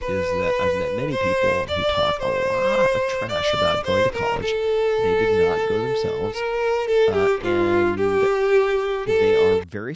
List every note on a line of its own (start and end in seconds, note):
0.01 1.11 B4
1.11 1.66 C5
1.68 2.19 D5
2.19 3.28 C5
3.28 3.83 D5
3.84 4.12 C5
4.12 4.40 A#4
4.41 6.33 A4
6.33 6.87 A#4
6.87 7.13 A4
7.13 7.40 G4
7.43 7.97 F4
7.97 9.06 G4
9.06 9.61 A4